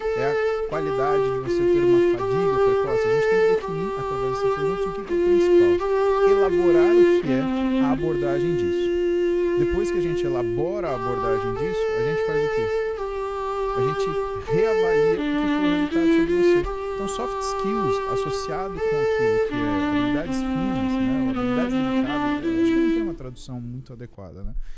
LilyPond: \new Staff \with { instrumentName = "viola" } { \time 4/4 \tempo 4 = 83 a'4 g'4 f'4 g'4 | a'4 g'2 f'4 | g'4 f'4 c'4 f'4~ | f'2. g'4 |
a'2 g'2 | a'4 d'4 e'8 f'8 g'4~ | g'2 a'4 d'4 | c'4. b8 c'8 d'8 e'4 | }